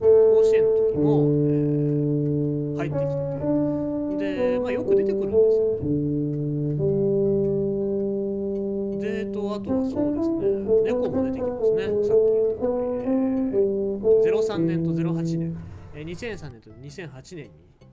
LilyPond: \new Staff \with { instrumentName = "tuba" } { \time 4/4 \tempo 4 = 124 a2 d2~ | d2 cis'4 d'4~ | d'4 b4 g4 a4 | d2 g2~ |
g1 | c'8 d'8 e'8 g8 a8 b8 c'8 b8 | a8 gis8 a4 b4 c'4 | g4 a4 e2 | }